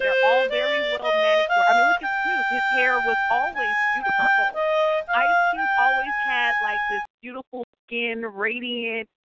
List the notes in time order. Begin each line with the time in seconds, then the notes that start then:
0.00 C5
0.49 D5
1.02 D#5
1.48 F5
2.02 G5
3.53 G#5
4.01 G5
4.53 D#5
5.07 F5
5.55 G5
6.05 G#5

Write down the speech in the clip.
They're all very well manicured. I mean, look at Snoop. His hair was always beautiful. Ice Cube always had like this beautiful skin, radiant,